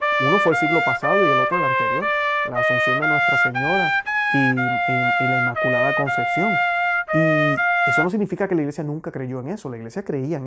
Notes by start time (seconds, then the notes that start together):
0.00 D5
0.51 F5
1.02 D5
1.51 C5
2.01 D5
2.55 D#5
3.01 F5
3.54 G5
4.05 G#5
4.56 F5
5.54 D#5
6.06 F5
7.07 D#5
7.56 F5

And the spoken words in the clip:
uno fue el siglo pasado y el otro el anterior, la Asunción de Nuestra Señora y, y la Inmaculada Concepción. Y eso no significa que la iglesia nunca creyó en eso, la iglesia creía en